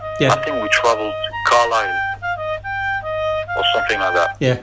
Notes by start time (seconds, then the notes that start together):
0.00 D#5
1.30 A#5
1.72 G5
2.21 F5
2.36 D#5
2.62 G5
3.02 D#5
3.46 F5
3.90 G5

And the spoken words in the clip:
Yeah. I think we travelled to Carlisle or something like that. Yeah.